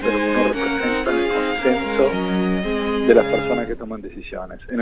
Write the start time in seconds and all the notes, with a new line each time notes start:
0.00 G#3 D#4 C5 G#5
0.52 A#3 C#4 A#4 F#5
0.79 C4 D#4
1.04 C#4 F4 G#4 F5
1.29 C4 D#4
1.57 A#3 C#4 A#4
1.83 G#3
2.11 F#3 D#5
2.61 G#3 C4 G#4
3.11 C#3 G#3
3.17 F5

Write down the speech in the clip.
pero que no representan el consenso de las personas que toman decisiones, en